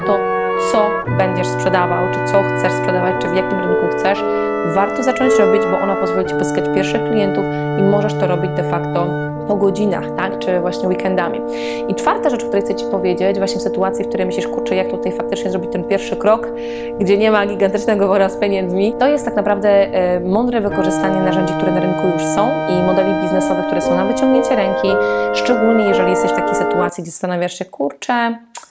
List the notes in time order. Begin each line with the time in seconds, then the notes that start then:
0.00 F#3 F#4 A#4 C#5
0.54 E4
1.06 B2 D4 F#4 B4
3.13 B3
3.64 A3
4.14 G#3 B4 E5
5.17 A3 C#4 A4
6.22 D3 D4 F#5
9.33 A#3 A#4 F5
20.68 D#3 D#4 G5
22.80 D#4
23.29 D4
23.82 C4 C5
24.30 A#3
24.86 G#3 F5
25.87 A#3 D4 A#4
26.42 G#4